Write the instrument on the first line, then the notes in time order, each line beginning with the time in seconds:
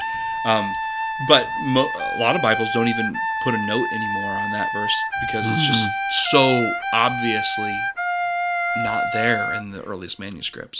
trumpet
0.00 A5
1.98 G5
3.13 A5
5.11 G5
6.24 F5
6.81 G5
7.96 F5